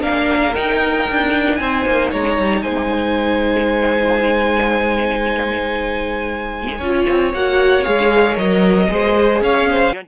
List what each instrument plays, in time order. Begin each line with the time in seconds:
0.00 cello A#3, viola D4, violin A#4 F5
0.54 viola D#4, cello D#4, violin G5
1.10 cello D4
1.55 cello C4, violin C5 G#5
1.85 cello A#3
2.11 cello G#3, violin C#5 A#5
2.38 cello G3
2.62 cello G#3, violin C5 G#5
6.77 cello C#4, viola F4, violin C#5
7.08 cello C4
7.33 cello A#3, viola F#4, violin F#5
7.83 cello G#3, viola G#4, violin F5
8.36 cello F#3, viola A#4, violin D#5
8.88 cello G#3, viola G#4, violin C5
9.41 cello C#4, violin C#5 F5
9.69 violin C5